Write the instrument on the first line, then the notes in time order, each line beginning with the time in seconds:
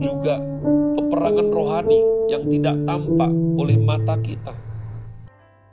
tuba
0.00 C#4
0.63 D4
1.23 G#3
1.84 A3
2.42 D3
3.07 E3
3.67 A2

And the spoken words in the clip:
juga peperangan rohani yang tidak tampak oleh mata kita.